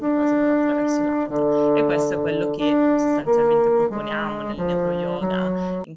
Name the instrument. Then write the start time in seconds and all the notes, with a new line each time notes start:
bassoon
0.00 D4
1.29 D3
2.57 D4
3.25 A#3
3.89 G#3
4.57 F3
5.20 F#3